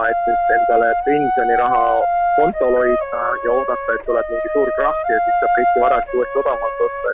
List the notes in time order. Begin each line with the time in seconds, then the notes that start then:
0.00 F5
1.01 F#5
2.00 F5
2.52 D#5
3.00 C#5
4.05 D#5
5.03 F5
6.06 C#5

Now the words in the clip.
et nüüd endale pensioniraha kontol hoida ja oodata, et tuleb mingi suur krahh ja siis saab kõiki varasid uuesti odavamalt osta,